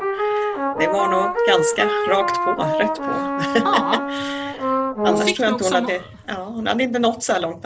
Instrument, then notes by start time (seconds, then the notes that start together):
trombone
0.00 G4
0.17 G#4
0.55 C#4
0.77 D#4
0.98 F4
1.35 A#4
1.78 G#4
2.18 F4
2.57 D#4
2.97 C#4
4.58 C4
4.95 G#3